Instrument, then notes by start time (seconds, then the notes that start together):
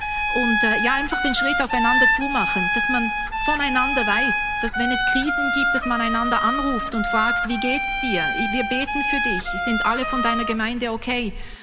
oboe
0.00 G#5
1.10 F#5
1.35 F5
1.69 A5
2.20 G#5
3.31 A5
3.60 G#5
4.72 F#5
5.26 F5
5.81 D#5
6.92 F5
7.48 G5
8.86 G#5
9.44 F5
10.01 D#5